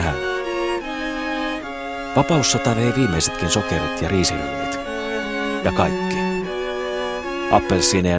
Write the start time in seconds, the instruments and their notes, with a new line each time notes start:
0.00 cello A#3, violin C#5 F#5
0.07 viola F#4
0.44 viola F4, violin A#5
0.80 cello C4, viola D#4, violin D#5 G#5
1.61 cello C#4, viola G#4, violin C#5 F5
2.81 violin F#5
3.22 cello C4, violin D#5 G#5
4.01 cello C#4, violin C#5 F5
4.84 cello A3, viola C#4, violin F#5
5.23 cello G#3
5.62 cello F#3, viola F#4, violin A5
6.44 cello B3, violin D5 G#5
7.21 cello C#4, viola F4, violin C#5
7.63 violin B4